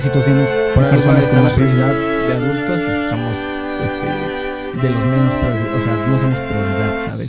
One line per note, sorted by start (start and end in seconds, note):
0.00 0.80 A3
0.00 0.76 A4
0.00 0.80 C5
0.00 0.79 F#5
0.76 1.59 B3
0.76 1.55 D4
0.76 1.55 B4
0.76 1.59 G5
1.55 2.37 C#4
1.55 2.37 E4
1.55 3.13 A4
1.55 2.38 E5
2.37 3.16 D4
2.37 4.75 D4
2.37 3.15 F5
3.15 4.74 B3
3.15 5.52 G4
3.15 4.73 G5
4.75 5.52 C4
4.75 5.13 C4
4.75 6.31 E5
5.13 5.52 D4
5.52 6.31 G#3
5.52 6.31 E4
5.52 7.10 C5
6.31 7.10 A3
6.31 7.10 C4
6.31 7.10 F5